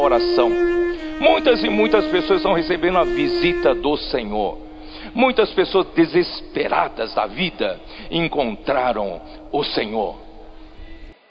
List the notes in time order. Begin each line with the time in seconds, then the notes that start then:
0.00 F4
0.96 D#4
2.91 F4
3.84 D#4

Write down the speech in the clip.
oração. Muitas e muitas pessoas estão recebendo a visita do Senhor. Muitas pessoas desesperadas da vida encontraram o Senhor.